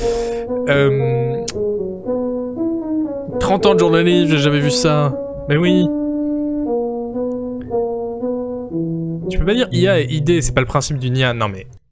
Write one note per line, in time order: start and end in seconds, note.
0.00 0.47 A#3
0.47 0.73 B3
0.73 0.98 G#3
0.98 1.50 A#3
1.53 1.77 G#3
1.77 2.03 F#3
2.05 2.56 B3
2.56 2.80 E4
2.80 3.04 D#4
3.04 3.29 C#4
3.32 3.57 B3
3.59 4.10 A3
4.10 4.34 D4
4.34 4.60 C#4
4.60 5.09 B3
5.09 5.60 C#4
5.64 6.65 D4
6.65 7.13 A#3
7.13 7.64 B3
7.70 8.20 A#3
8.20 8.70 B3
8.70 9.21 E3
9.24 9.71 F#3
9.71 10.73 B2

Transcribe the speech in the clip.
30 ans de journalisme, j'ai jamais vu ça. Mais oui, Tu peux pas dire IA et idée, c'est pas le principe d'une IA. Non mais